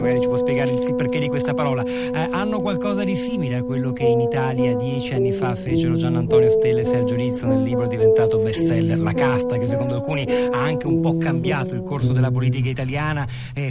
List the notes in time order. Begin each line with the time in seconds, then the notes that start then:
0.00 B3
3.99 A#3
4.56 B3
5.14 G3
5.38 F#3
5.67 E3
6.28 A3
6.84 B3
7.45 C4
7.70 B3
7.97 A3
8.55 E3
9.14 B3
9.67 C#4
10.26 B3
10.84 E3
11.42 F#3
12.01 B2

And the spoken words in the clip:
magari ci può spiegare il perché di questa parola, eh, hanno qualcosa di simile a quello che in Italia dieci anni fa fecero Gian Antonio Stella e Sergio Rizzo nel libro diventato bestseller La casta, che secondo alcuni ha anche un po' cambiato il corso della politica italiana, eh,